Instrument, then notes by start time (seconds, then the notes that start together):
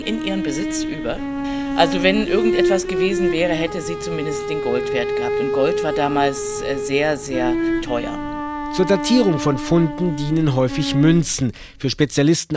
viola
0.00 D#4
1.16 C#4
2.26 F4
2.83 F#4
3.09 F4
3.39 D#4
3.66 G#4
7.30 E4
7.85 D4
10.67 C#4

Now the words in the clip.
in ihren Besitz über. Also wenn irgendetwas gewesen wäre, hätte sie zumindest den Goldwert gehabt. Und Gold war damals äh, sehr, sehr teuer. Zur Datierung von Funden dienen häufig Münzen, für Spezialisten